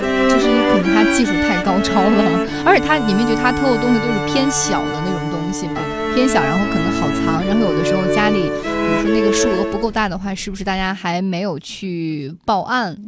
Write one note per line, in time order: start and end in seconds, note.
0.00 0.40 C4
0.00 0.82 G4
0.00 0.42 E5
0.40 0.80 B3
0.40 0.81 D4
0.40 0.83 D5
0.80 1.21 C#4
0.80 1.25 E4
0.80 1.23 G5
1.23 1.64 D4
1.23 1.66 D4
1.23 8.65 A4
1.23 1.64 F#5
1.64 2.47 A3
1.64 2.46 C#4
1.64 2.47 E5
2.47 5.76 D3
2.47 6.59 D4
2.47 5.74 F#5
5.74 6.57 A3
5.74 7.38 E5
6.57 7.39 A2
6.57 7.42 C#4
7.40 8.64 D3
7.40 8.62 F#4
7.40 8.62 D5
8.62 9.04 G#3
8.62 9.86 E4
8.62 9.05 B4
8.62 9.04 E5
9.04 9.87 A3
9.04 9.87 A4
9.04 9.87 C#5